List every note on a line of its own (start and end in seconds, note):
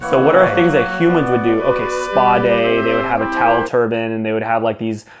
0.00 0.51 E3
0.00 1.06 A#3
0.00 1.58 F#4
0.00 1.05 C#5
0.51 1.04 F#3
1.04 1.57 B2
1.04 1.58 B3
1.04 2.62 D5
1.58 2.11 B3
1.58 2.08 F#4
1.58 2.63 B4
2.08 2.64 G3
2.08 3.13 G4
2.62 3.43 C4
2.62 3.15 C5
2.62 3.14 E5
3.16 3.69 E4
3.16 3.69 G4
3.16 3.69 C5
3.43 3.69 A#3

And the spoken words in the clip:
So what are things that humans would do? Okay, spa day, they would have a towel turban and they would have like these